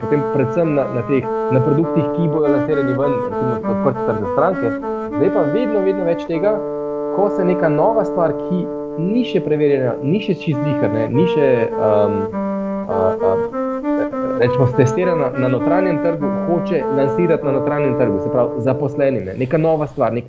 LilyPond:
\new Staff \with { instrumentName = "bassoon" } { \time 4/4 \tempo 4 = 100 a4 gis4 a4 d4 | d'8 cis'8 b8 a8 g8 a8 b8 cis'8 | a8 d'2 d4.~ | d1~ |
d4. d'4 ais4 a8~ | a8 g4 a8 ais8 c'8 d'8 c'8 | b8 a8 b8 cis'8 d'4 g4 | a4 d2. | }